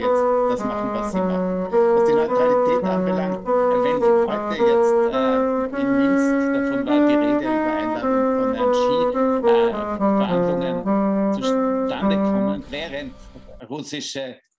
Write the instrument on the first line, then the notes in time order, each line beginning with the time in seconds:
bassoon
0.00 B3
0.58 G#3
1.12 F#3
1.70 A#3
2.27 B3
2.81 F#3
3.44 B3
3.99 A#3
4.26 G#3
4.57 A#3
5.11 C4
5.71 C#4
6.86 D4
7.42 D#4
8.01 C4
8.56 B3
9.13 C4
9.42 A#3
9.71 G#3
9.98 G3
10.27 F3
10.84 G3
11.39 C4
12.00 G3